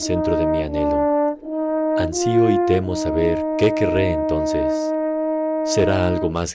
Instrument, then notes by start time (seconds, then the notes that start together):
horn
0.00 D#4
0.66 D4
1.42 D#4
2.10 F4
2.81 D#4